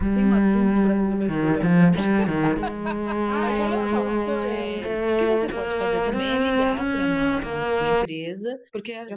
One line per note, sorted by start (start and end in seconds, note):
0.01 1.28 G3
1.28 1.60 D#3
1.62 1.94 F3
1.95 2.27 G3
2.27 2.57 D#3
2.57 4.82 G#3
4.83 5.48 A3
5.51 6.13 A#3
6.13 6.77 C4
6.77 7.41 C#4
7.42 8.05 A#3